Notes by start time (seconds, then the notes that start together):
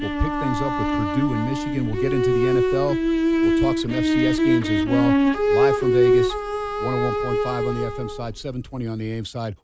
0.00 D4
1.93 F#4
2.88 E4
3.90 D#4
4.37 E4
4.62 D#4
4.86 C#4
5.34 G#4
5.80 F#4
6.29 G#4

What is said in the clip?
We'll pick things up with Purdue and Michigan. We'll get into the NFL. We'll talk some FCS games as well. Live from Vegas. 101.5 on the FM side, 720 on the AM side.